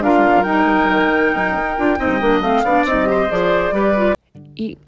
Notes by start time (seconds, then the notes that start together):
0.00 D4 F4 A#4 F5
0.43 D#4 G5
0.89 D#3
1.33 D#4
1.77 D4 F4
1.97 C4 D#4 D#5
2.20 A#3 D4
2.40 A3 C4 F5
2.64 B3 D4 D5
2.85 C4 D#4 D#5
3.05 G4 C5
3.29 F3 G#4 D5
3.71 G3 G4 B4
3.96 F4